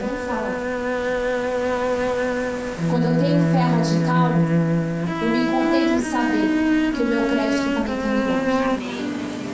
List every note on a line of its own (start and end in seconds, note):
0.00 2.77 B3
2.77 5.06 E3
5.06 5.99 E4
6.02 6.93 D#4
6.93 7.85 C#4
7.86 8.79 C4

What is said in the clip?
Não fala. Quando eu tenho fé radical, eu me contento em saber que o meu crédito está na eternidade. Amém.